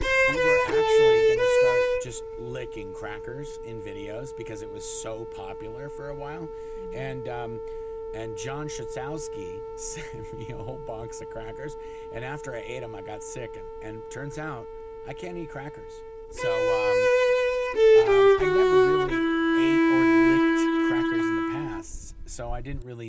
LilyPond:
\new Staff \with { instrumentName = "violin" } { \time 4/4 \tempo 4 = 88 c''8 b'8 a'4 b'4 a'4~ | a'1~ | a'1~ | a'1~ |
a'1~ | a'1 | b'2 a'8 g'8 fis'4 | e'1 | }